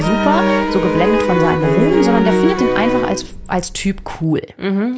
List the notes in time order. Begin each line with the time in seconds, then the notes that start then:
0.00 G3 D#4 A#4 D#5
0.31 C#5
0.67 G#3 B4
0.96 G#4
1.28 D#3 F#4
1.60 E3 C#4 G#4
1.91 F#3 A#4
2.24 D#4 F#4
2.42 E4
2.57 B2 D#4 B4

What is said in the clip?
super, so geblendet von seinem Ruhm, sondern der findet den einfach als, als Typ cool.